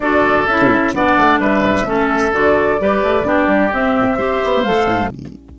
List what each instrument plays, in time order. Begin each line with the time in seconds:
0.00 bassoon D4, clarinet F#4, oboe A4, flute D5
0.46 bassoon C#4, clarinet E4, flute E5
0.93 bassoon B3, clarinet D4, oboe D5, flute F#5
1.16 bassoon A3
1.38 bassoon G3, oboe B4, flute E5
1.85 bassoon A3, clarinet C#4, oboe A4
2.32 bassoon D3, clarinet F#4, flute D5
2.79 bassoon G3, clarinet G4, oboe B4
3.02 bassoon A3
3.24 bassoon B3, clarinet D4, oboe G4
3.47 bassoon G3
3.72 clarinet C4, bassoon C4, flute E5
4.17 clarinet G4, oboe C5
4.44 bassoon B3
4.63 bassoon A3, clarinet A4, flute F5